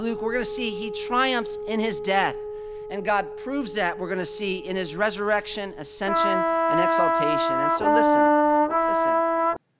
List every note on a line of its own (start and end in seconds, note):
0.00 6.06 G#4
6.06 7.80 E4
7.83 8.70 D4
8.70 9.57 E4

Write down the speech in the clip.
Luke, we're going to see he triumphs in his death. And God proves that, we're going to see, in his resurrection, ascension, and exaltation. And so, listen, listen.